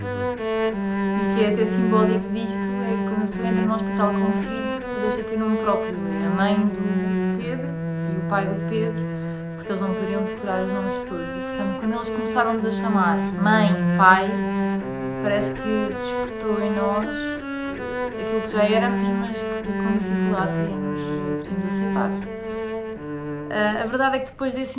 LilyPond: \new Staff \with { instrumentName = "cello" } { \time 4/4 \tempo 4 = 81 b8 a8 g4 fis4 g4~ | g8 fis8 g4 c'8 b8 a4 | g4 fis4 e2~ | e4 a4 b4 c'4 |
a4 g4 f4 g4 | c4 c'8 b8 a4 d'8 cis'8 | b8 a8 g4 a8 g8 fis8 e8 | d4 g4 a4 d4 | }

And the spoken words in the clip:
os outros. E o que é até simbólico disto é que quando a pessoa entra no hospital com um filho, deixa de ter nome próprio. É a mãe do Pedro e o pai do Pedro, porque eles não poderiam decorar os nomes todos. E portanto, quando eles começaram-nos a chamar mãe, pai, parece que despertou em nós aquilo que já éramos, mas que com dificuldade queríamos, queríamos aceitar. Ah, a verdade é que depois desse